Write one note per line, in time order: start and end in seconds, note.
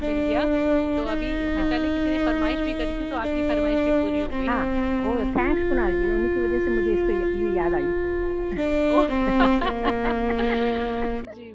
0.00 1.06 D4
1.06 3.20 D#4
3.22 4.29 D4
4.29 5.36 C4
5.36 8.57 F4
8.57 9.08 D4
9.08 9.62 C4
9.62 11.23 A#3